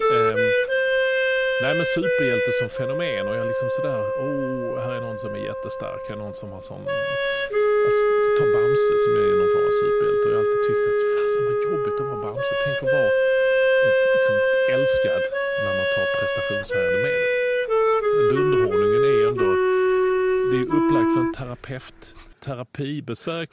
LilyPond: \new Staff \with { instrumentName = "clarinet" } { \time 4/4 \tempo 4 = 90 a'8 b'8 c''2 b'4 | c''1~ | c''2~ c''16 cis''4 gis'8.~ | gis'1~ |
gis'2~ gis'8 cis''8. c''8.~ | c''2. cis''4~ | cis''4 b'4. a'8 gis'8 fis'8 | gis'4 fis'2 e'4 | }